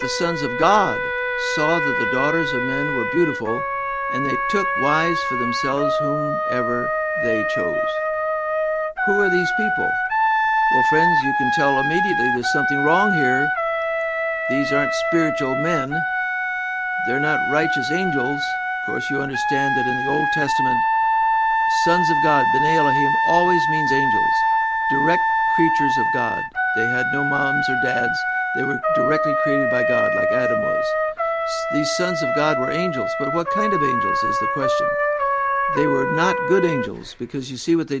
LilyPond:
\new Staff \with { instrumentName = "trumpet" } { \time 4/4 \tempo 4 = 52 b'2. cis''4~ | cis''4 dis''2~ dis''8. fis''16~ | fis''8. a''4 gis''4 fis''4 e''16~ | e''4.~ e''16 fis''2~ fis''16~ |
fis''8. gis''4 a''2~ a''16~ | a''2. fis''4~ | fis''4 dis''2 e''4~ | e''4 cis''4 d''8 cis''8 b'4 | }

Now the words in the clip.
the sons of God saw that the daughters of men were beautiful, and they took wives for themselves whomever they chose. Who are these people? Well, friends, you can tell immediately there's something wrong here. These aren't spiritual men. They're not righteous angels. Of course, you understand that in the Old Testament, sons of God, B'nai Elohim, always means angels, direct creatures of God. They had no moms or dads. They were directly created by God, like Adam was. These sons of God were angels, but what kind of angels is the question? They were not good angels, because you see what they